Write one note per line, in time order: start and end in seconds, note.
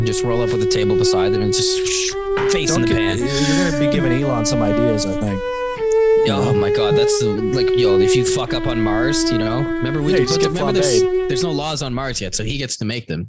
0.00 2.11 F#4
2.11 2.63 G4
2.63 3.16 E4
3.20 3.70 C#4
3.70 3.96 D4
3.97 4.20 E4
4.20 5.25 D4
5.27 5.77 B4
5.77 6.30 A4
6.32 7.37 G#4
7.37 8.42 F#4
8.47 10.01 E4
10.01 10.25 F#4
10.25 10.52 G4
10.56 11.61 F#4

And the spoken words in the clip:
Just roll up with a table beside them and just face in the get- pan. You're gonna be giving Elon some ideas. I think. Oh know? my god, that's the, like yo. If you fuck up on Mars, you know, remember we Yeah, just get remember there's, there's no laws on Mars yet, so he gets to make them.